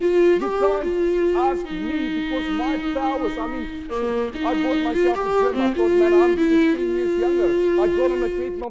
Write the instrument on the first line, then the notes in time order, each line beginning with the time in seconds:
viola
0.01 F4
0.40 G4
0.82 F4
1.64 D#4
3.89 A#3
4.34 D#4
4.94 F4
5.15 G4
5.53 C4
5.75 F4
6.37 E4
6.76 F4